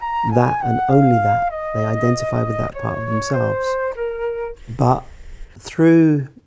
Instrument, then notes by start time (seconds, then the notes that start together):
flute
0.00 A#5
0.31 G#5
0.61 F#5
0.90 F5
1.49 D#5
2.73 C#5
3.33 C5
3.95 A#4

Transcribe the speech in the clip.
that and only that. They identify with that part of themselves. But through,